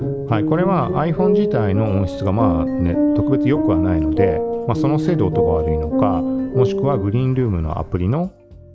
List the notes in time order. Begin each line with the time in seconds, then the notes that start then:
0.00 C#3
0.28 D#3
0.56 F3
0.86 F#3
1.16 G#3
1.74 C#4
2.38 C4
2.93 D4
3.55 D#4
4.16 A#3
4.71 D#3
5.32 A#3
5.90 C4
6.53 G3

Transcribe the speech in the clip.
はい、これは iPhone 自体の音質がまあね、特別良くはないので、まあ、そのせいで音が悪いのか、もしくはグリーンルームのアプリの